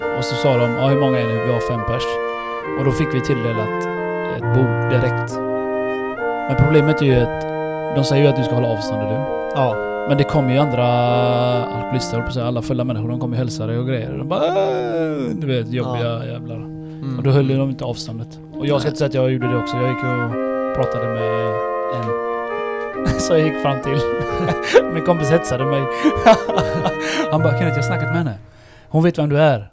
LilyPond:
<<
  \new Staff \with { instrumentName = "trumpet" } { \time 4/4 \tempo 4 = 68 f''4 dis''4 d''4 c''4~ | c''4 ais'4 dis''4 f''4 | g''2. f''4~ | f''2 g''2~ |
g''1~ | g''2 f''4 dis''4~ | dis''4 d''4 dis''4 d''4 | dis''4 d''4 dis''4 f''4 | }
  \new Staff \with { instrumentName = "horn" } { \time 4/4 ais'4 c''4 ais'2 | a'4 f'4 g'4 ais'4~ | ais'2 c''2 | ais'1~ |
ais'1~ | ais'2. c''4~ | c''4 ais'4 dis'4 f'4 | dis'4 ais'2. | }
  \new Staff \with { instrumentName = "trombone" } { \time 4/4 d'4 c'8 f'4. g'4 | f'8 dis'8 d'4 dis'4 d'4 | dis'1 | d'8 c'8 d'4 dis'2~ |
dis'1~ | dis'2 f'4 g'4 | f'4. gis'8 g'8 gis'8 ais'8 gis'8 | g'8 fis'8 f'4 dis'2 | }
  \new Staff \with { instrumentName = "tuba" } { \time 4/4 ais4 a4 ais4 dis4 | f4 ais,4 c'4 ais4 | dis4 dis'8 d'8 c'8 ais8 gis4 | ais8 gis8 g8 f8 dis2~ |
dis1~ | dis4 dis'4 d'4 c'8 ais8 | a4 ais4 c'4 ais4 | c'8 gis8 ais8 gis8 g8 dis8 ais,4 | }
>>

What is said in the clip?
Och så sa de, ja hur många är ni? Vi har fem pers. Och då fick vi tilldelat ett bord direkt. Men problemet är ju att de säger ju att du ska hålla avstånd, eller hur? Ja. Men det kommer ju andra alkoholister, höll på att säga, alla fulla människor, de kommer ju hälsa dig och grejer. De bara "Åh", Du vet, jobbiga jävlar. Mm. Och då höll ju de inte avståndet. Och jag ska Nej. inte säga att jag gjorde det också. Jag gick och pratade med en. Så jag gick fram till. Min kompis hetsade mig. Han bara Kenneth, jag har snackat med henne. Hon vet vem du är.